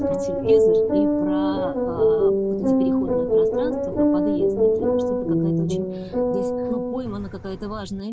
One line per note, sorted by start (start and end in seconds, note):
0.00 0.44 C#4
0.44 0.88 A3
0.88 1.54 D4
1.54 1.74 C#4
1.74 1.96 B3
1.97 2.18 A3
2.18 2.62 G3
2.62 3.06 C4
3.07 3.28 B3
3.28 3.50 A3
3.52 3.69 B3
3.69 3.91 C#4
3.95 4.38 D4
4.38 4.56 G3
4.56 4.78 A3
4.81 5.25 B3
5.25 5.68 E3
5.68 6.12 F#3
6.12 7.00 B3